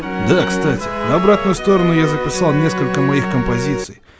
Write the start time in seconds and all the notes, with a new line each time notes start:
0.00 F#3 C#4 A#4 F#5
0.76 G#3 G#4 B4 E5
1.17 A#3 C#5
1.55 B3 F#4 D#5
1.93 B4
2.32 F#3 C#5
3.09 A#4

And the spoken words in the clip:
Да, кстати, на обратную сторону я записал несколько моих композиций.